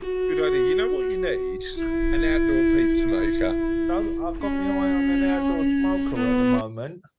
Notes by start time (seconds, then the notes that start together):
0.02 F#4
1.76 E4
4.40 C#4
6.15 B3